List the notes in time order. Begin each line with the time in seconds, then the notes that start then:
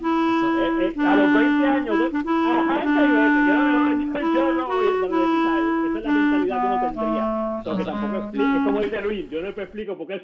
0.00 E4
0.95 D4
1.87 E4
2.10 D4
2.23 E4
2.80 D4
4.17 E4
4.66 F#4
5.08 E4
6.04 D4
6.47 B3
6.93 A3
7.66 G#3
7.74 F#3
7.88 G#3
8.33 C#4